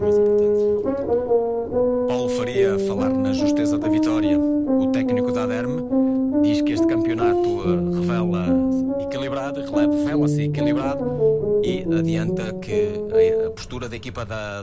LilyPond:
\new Staff \with { instrumentName = "tuba" } { \time 4/4 \tempo 4 = 142 gis2 cis'8 b8 ais4 | b2 g4 c'4 | d'4 dis'4 d'4 c'4 | b2 c'4 d'4 |
e'4 f'4 f2 | c'4 cis'2 d'4 | d4 d'8 cis'8 b8 a8 gis8 fis8 | e4 fis4 gis4 a4 | }